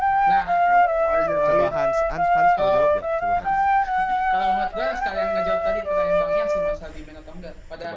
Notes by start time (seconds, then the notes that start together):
0.00 G5
0.46 F5
0.87 E5
1.27 D5
1.70 E5
2.16 F5
2.57 D5
3.01 E5
3.19 F5
3.44 G5
3.84 F#5
4.72 E5
4.92 F#5
5.00 G5
5.14 E5
5.84 D5